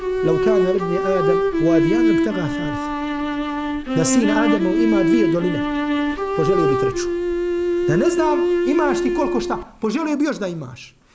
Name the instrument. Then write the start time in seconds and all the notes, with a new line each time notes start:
viola
0.00 F#4
0.78 G4
1.52 E4
2.29 D4
3.86 C4
4.22 D4
4.58 E4
5.40 D4
6.16 G4
6.92 F4